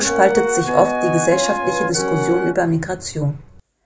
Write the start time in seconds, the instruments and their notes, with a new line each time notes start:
0.00 tuba A#3, trombone C#4, horn A#4, trumpet F#5
0.35 trombone F#4
0.65 tuba B3, horn D#5, trumpet G#5
1.30 tuba C#4, trombone F4, horn C#5
1.62 horn B4
1.93 tuba F#3, trombone C#4, horn A#4, trumpet F#5